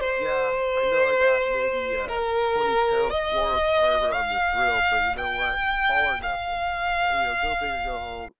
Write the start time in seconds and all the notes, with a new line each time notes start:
0.00 C5
2.07 A#4
3.09 D#5
4.12 F5
5.17 G5
6.22 F5